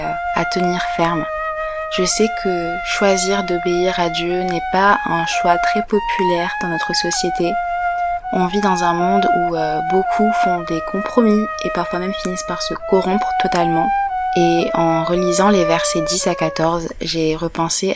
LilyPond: \new Staff \with { instrumentName = "flute" } { \time 4/4 \tempo 4 = 115 f''2 dis''2 | f''1~ | f''16 fis''4 gis''4 f''4 ais''8.~ | ais''16 gis''4. fis''8 f''4. fis''16~ |
fis''16 gis''4 f''4 fis''4 f''8.~ | f''16 dis''2.~ dis''8.~ | dis''8 e''8 fis''4 g''4 fis''4 | e''4 d''2 cis''4 | }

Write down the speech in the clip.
euh, à tenir ferme. Je sais que choisir d'obéir à Dieu n'est pas un choix très populaire dans notre société, on vit dans un monde où euh, beaucoup font des compromis et parfois même finissent par se corrompre totalement. Et en relisant les versets 10 à 14, j'ai repensé